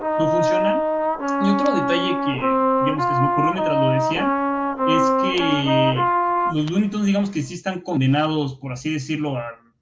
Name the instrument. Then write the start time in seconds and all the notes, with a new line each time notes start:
trombone
0.00 D#4
1.19 C#4
2.40 C4
2.98 F4
3.56 D#4
4.17 C#4
4.76 C4
5.38 C#4
5.65 D#4
5.95 F4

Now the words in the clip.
no funcionan. Y otro detalle que, digamos, que se me ocurrió mientras lo decían, es que los Looney Tunes, digamos que sí están condenados, por así decirlo, a,